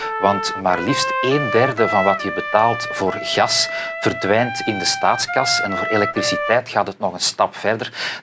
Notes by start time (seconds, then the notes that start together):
0.00 A4
0.68 B4
0.87 C5
1.30 D5
1.76 E5
2.18 D5
3.06 E5
4.37 G5
5.27 F5
5.69 E5
6.14 D5